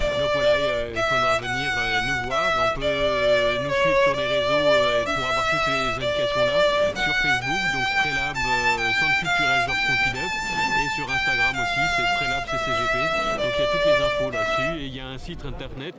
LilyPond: \new Staff \with { instrumentName = "violin" } { \time 4/4 \tempo 4 = 130 d''2 e''4 fis''4~ | fis''4 e''4 d''2 | cis''4 d''2 e''4~ | e''4 d''2 fis''4 |
g''2 a''4 g''4 | f''4 g''4 a''2 | g''4 f''2 e''4~ | e''4 d''2 e''4 | }